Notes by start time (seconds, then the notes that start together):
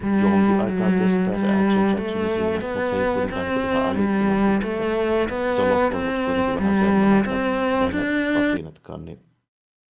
0.02 G3
0.67 F#3
1.33 G3
1.97 A3
2.61 B3
3.31 C4
3.95 G3
4.62 A3
5.29 B3
5.92 C4
6.58 G3
7.25 C4
7.91 D4